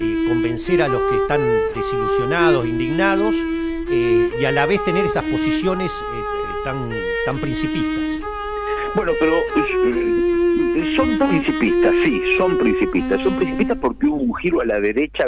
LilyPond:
\new Staff \with { instrumentName = "viola" } { \time 4/4 \tempo 4 = 139 e'4. f'8 g'4 a'4 | g'4. f'8 e'2~ | e'4 f'4 ais'4 gis'4 | dis'4 gis'2. |
ais'4 dis'2 gis'4~ | gis'4 ais'4 gis'8 fis'8 f'4~ | f'4 dis'4 cis'8 dis'8 f'4 | fis'2 c'2 | }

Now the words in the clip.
y convencer a los que están desilusionados, indignados? Y a la vez tener esas posiciones tan, tan principistas. Bueno, pero son principistas, sí, son principistas. Son principistas porque hubo un giro a la derecha